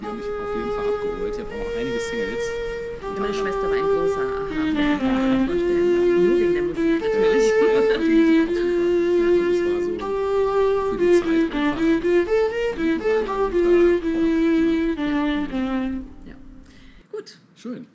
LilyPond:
\new Staff \with { instrumentName = "viola" } { \time 4/4 \tempo 4 = 120 gis'2. ais'4~ | ais'2 g'2~ | g'4 dis'8 d'8 c'4 f'4~ | f'4. e'8 a'2 |
e'4 f'2. | g'2 f'8 e'8 d'8 e'8 | f'8 a'8 ais'8 e'8 a'8 g'8 f'4 | e'2 d'4 c'4 | }